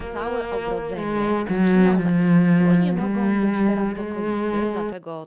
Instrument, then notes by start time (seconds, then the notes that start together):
cello
0.00 A#3
0.97 G#3
1.49 F#3
1.98 F3
2.99 G3
3.95 G#3